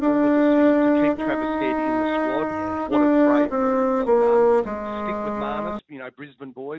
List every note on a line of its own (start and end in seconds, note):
0.00 1.15 D4
1.17 2.90 D#4
2.90 3.48 D4
3.49 4.05 C4
4.05 4.63 A#3
4.64 5.79 G#3